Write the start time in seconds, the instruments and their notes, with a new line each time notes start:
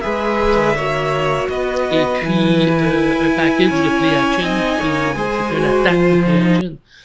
0.00 cello G#3, viola G#4, violin B4 E5
0.75 cello A#3, viola F#4, violin C#5
1.49 cello B3, violin B4 D#5
2.21 cello E3, viola E4, violin G#5
2.93 cello E4
3.69 cello C#4, violin C#5
4.40 cello C4, viola D#4, violin D#5
4.78 cello A#3, violin C#5
5.14 cello G#3, viola G#4, violin C5
5.52 viola F#4
5.88 cello F3, viola F4
6.26 viola D#4